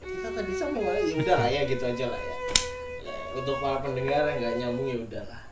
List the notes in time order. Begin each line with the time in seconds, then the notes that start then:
0.03 F#4
0.78 G#4
1.12 A#4
1.51 B4
3.05 C#5
3.84 B4